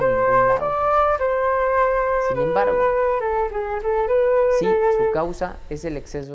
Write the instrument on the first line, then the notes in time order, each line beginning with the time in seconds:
flute
0.00 C5
0.60 D5
1.19 C5
2.34 B4
3.20 A4
3.51 G#4
3.83 A4
4.07 B4
4.62 A4